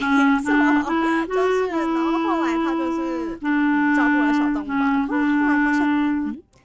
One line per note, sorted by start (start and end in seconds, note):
0.00 0.41 C#4
0.42 0.85 D4
0.85 1.26 E4
1.26 1.68 F#4
1.68 3.37 E4
3.41 4.65 D4
4.65 5.07 C#4
5.07 6.34 D4